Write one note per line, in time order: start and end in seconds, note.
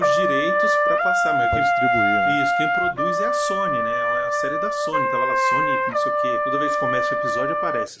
0.00 0.98 D5
0.98 2.95 F5
2.96 4.92 D5
4.92 5.91 C5
5.92 7.88 D5